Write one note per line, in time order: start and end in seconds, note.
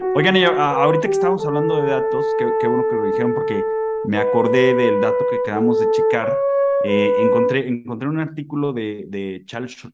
0.00 0.67 F#4
0.70 1.04 B4
1.05 1.38 G4
1.38 4.13 A4
4.13 5.51 B4
5.52 6.19 A4
6.19 6.87 C#5
6.87 7.55 B4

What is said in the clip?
Oigan, ahorita que estábamos hablando de datos, qué, qué bueno que lo dijeron porque me acordé del dato que acabamos de checar. Eh, encontré, encontré un artículo de, de Charles,